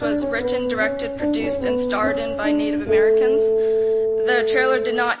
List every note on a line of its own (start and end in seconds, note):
0.00 0.20 D4
0.20 0.39 C#4
0.39 0.79 B3
0.79 1.19 C#4
1.19 1.40 D4
1.43 1.60 C#4
1.60 2.01 B3
2.03 2.42 C#4
2.42 2.83 D4
2.86 5.09 A3